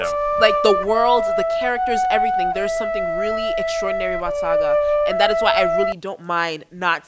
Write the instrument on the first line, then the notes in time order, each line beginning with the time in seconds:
flute
0.00 D5
0.86 E5
1.72 F#5
2.53 E5
4.24 D5
5.09 E5